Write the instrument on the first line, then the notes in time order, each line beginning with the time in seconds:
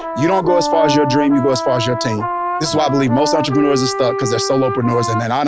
trombone
0.00 E4
0.46 D4
1.29 E4
2.20 F4
2.63 E4
3.06 D4
3.50 G4
4.81 F4